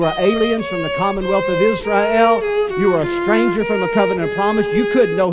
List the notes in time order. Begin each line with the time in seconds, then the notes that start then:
0.01 D#5
0.58 C#5
1.21 C5
1.83 A#4
2.41 G#4
2.69 F#4
3.02 F4
3.58 A#4
4.19 G#4